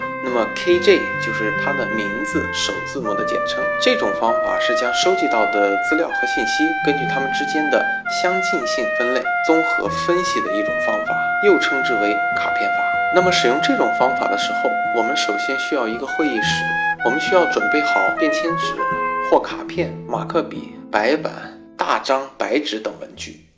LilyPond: \new Staff \with { instrumentName = "trumpet" } { \time 4/4 \tempo 4 = 99 c''1~ | c''4 d''2 dis''4 | f''2 g''2~ | g''4~ g''16 f''4 dis''4 f''8.~ |
f''16 cis''4 dis''4 f''4.~ f''16~ | f''1~ | f''2~ f''8 fis''8 gis''4 | fis''4 f''4 dis''8 cis''8 c''4 | }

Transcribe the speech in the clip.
那么 KJ 就是它的名字首字母的简称。这种方法是将收集到的资料和信息根据它们之间的相近性分类，综合分析的一种方法，又称之为卡片法。那么使用这种方法的时候，我们首先需要一个会议室。我们需要准备好便签纸或卡片、马克笔、白板、大张白纸等文具。